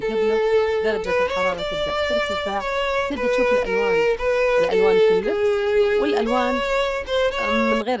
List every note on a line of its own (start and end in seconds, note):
0.00 1.04 A4
1.04 1.28 B4
1.28 1.54 C#5
1.58 2.59 D5
2.59 3.11 C#5
3.16 3.64 B4
3.64 4.16 A#4
4.18 4.70 B4
4.70 5.22 A4
5.23 6.25 G#4
6.25 7.03 C#5
7.06 7.31 C5
7.31 7.82 C#5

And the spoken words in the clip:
قبله. درجة الحرارة تبدأ ترتفع. تبدأ تشوف الألوان. الألوان في اللبس والألوان من غير